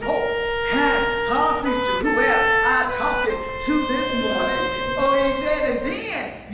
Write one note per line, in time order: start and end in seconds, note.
0.01 1.64 A#4
1.64 2.03 B4
2.03 2.85 A4
2.88 3.28 B4
3.28 5.95 C5